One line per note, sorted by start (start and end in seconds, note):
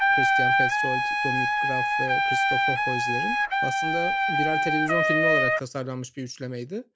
0.00 0.69 G5
0.69 2.08 G#5
2.08 2.76 G5
2.76 3.46 G#5
3.50 4.88 G5
4.88 5.58 D#5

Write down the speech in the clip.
Christian Petzold, Dominic Graf ve Christoph Hoheusler'in aslında birer televizyon filmi olarak tasarlanmış bir üçlemeydi.